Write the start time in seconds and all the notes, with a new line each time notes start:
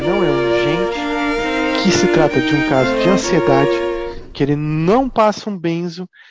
0.00 A#3 F4 A#4 D5
0.91 D4 F5
1.37 C4 D#4
1.85 D4 F4
2.29 D#4 G5
2.73 A3 C4 F5
2.79 C5
2.97 D#5
3.21 A#3 F4 A#4 C#5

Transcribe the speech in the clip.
não é urgente, que se trata de um caso de ansiedade, que ele não passa um benzo,